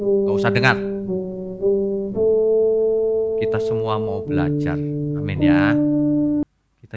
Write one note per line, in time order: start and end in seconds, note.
0.00 1.07 G3
1.07 1.60 F#3
1.60 2.13 G3
2.14 4.26 A3
4.26 5.33 D3
5.38 6.43 D4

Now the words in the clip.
Gak usah dengar. Kita semua mau belajar. Amin ya. Kita